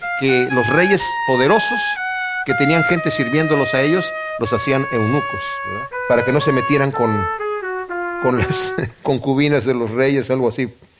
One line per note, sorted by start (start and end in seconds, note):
0.00 0.25 F5
0.27 0.48 F#5
0.48 0.97 G#5
0.98 1.47 A#5
1.47 1.96 G#5
1.96 2.45 F#5
2.48 2.95 F5
2.95 4.43 D#5
4.43 5.91 C#5
5.91 6.38 B4
6.38 6.87 C#5
6.92 7.39 A4
7.39 7.62 G#4
7.62 7.87 F#4
7.89 8.35 F4
8.35 8.84 F#4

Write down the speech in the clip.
que los reyes poderosos que tenían gente sirviéndolos a ellos, los hacían eunucos, ¿verdad? Para que no se metieran con, con las concubinas de los reyes, algo así.